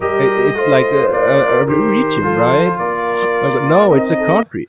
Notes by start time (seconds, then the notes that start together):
0.00 G3 G4 A#4 D#5
0.53 A3 F4 C5
1.11 A#3 D5
1.39 A#4
1.67 D#3 G4 C5
2.22 F3 F4 A4
2.77 A#3 A#4 D5
3.89 C4 D#4 D#5
4.17 A4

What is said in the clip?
it's like a, a, region, right? what? Go, no, it's a country.